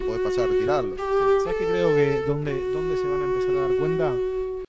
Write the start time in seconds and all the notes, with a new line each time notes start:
0.00 F#4
0.98 G4
1.45 A4
2.48 F#4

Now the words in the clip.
podés pasar a retirarlo. Sí, ¿sabes qué creo que donde, donde se van a empezar a dar cuenta?